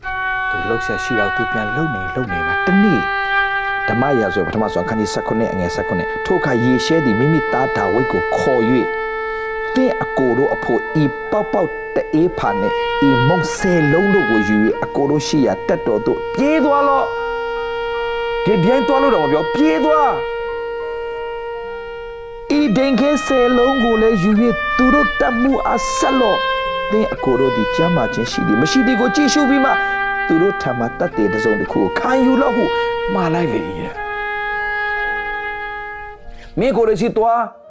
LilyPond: \new Staff \with { instrumentName = "oboe" } { \time 4/4 \tempo 4 = 53 fis'2 g'2 | a'1~ | a'2. ais'4 | gis'4 ais'2.~ |
ais'1 | dis''4. d''4 c''4. | b'4 g'2~ g'8 a'8 | ais'2 gis'2 | }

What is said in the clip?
သူလှုပ်ဆက်ရှိတော့သူပြန်လှုပ်နေလှုပ်နေမှာတနေ့ ဓမ္မရာဆိုပထမဆုံးအခန်းကြီး16အငယ်16ထိုအခါယေရှဲသည်မိမိသားဒါဝိဒ်ကိုခေါ်၍ သင်အကိုတို့အဖို့ဤပေါက်ပေါက်တအေးဖာနဲ့ဤမုံဆယ်လုံးတို့ကိုယူ၍အကိုတို့ရှိရာတက်တော်တို့ပြေးသွားလော့ဒီဒီတိုင်းသွားလို့တော့မပြောပြေးသွားဤဒင်ခဲဆယ်လုံးကိုလည်းယူ၍သူတို့တက်မှုအဆက်လော့သင်အကိုတို့သည်ကြမ်းမာခြင်းရှိသည်မရှိသည်ကိုကြည့်ရှုပြီးမှသူတို့ထံမှတတ်တဲ့တစုံတစ်ခုကိုခံယူလို့ဟုမှားလိုက်လေ၏မင်းကိုယ်စီတွား